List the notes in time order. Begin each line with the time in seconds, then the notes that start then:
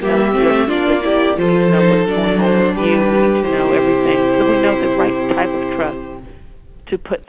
0.00 G3 A#3 G4 E5
0.32 A3 C4
0.66 A#3 D4 F4 D5
1.01 E4 G4
1.36 F3 F4 A4 C5
1.73 D#4
2.05 F#3 D4 D5
2.39 C5
2.73 G3 G4 B4
3.42 C3 E4 C5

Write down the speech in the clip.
know your specifics. We need to know what's going on with you. We need to know everything so that we know the right type of trust to put